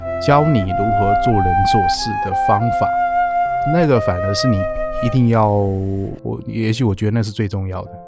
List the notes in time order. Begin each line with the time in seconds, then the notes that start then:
0.00 E5
0.67 F5
1.31 G5
1.96 G#5
2.30 G5
2.59 F5
3.90 D#5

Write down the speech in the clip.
教你如何做人做事的方法，那个反而是你一定要我，也许我觉得那是最重要的。